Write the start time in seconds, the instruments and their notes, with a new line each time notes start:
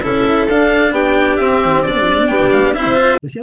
0.00 bassoon C#4, cello E4, violin A4, oboe E5
0.49 bassoon D4, cello D4, oboe F5
0.91 bassoon B3, violin G4, oboe G5
1.36 bassoon C4, cello C4, oboe E5
1.82 cello D4, oboe D5, violin D5
2.26 bassoon B3, violin G4, oboe G5
2.51 oboe F5
2.73 bassoon C4, cello E4, violin C5, oboe E5
2.95 cello F4